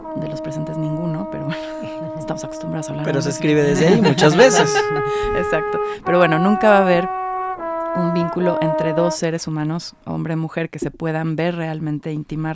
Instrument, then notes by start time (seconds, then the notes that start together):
trombone
0.00 D#4
4.37 G#4
6.05 F#4
7.58 E4
8.39 D#4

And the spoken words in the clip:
de los presentes ninguno, pero bueno, estamos acostumbrados a hablar. Pero se escribe desde ahí muchas veces. Exacto. Pero bueno, nunca va a haber un vínculo entre dos seres humanos, hombre y mujer, que se puedan ver realmente, intimar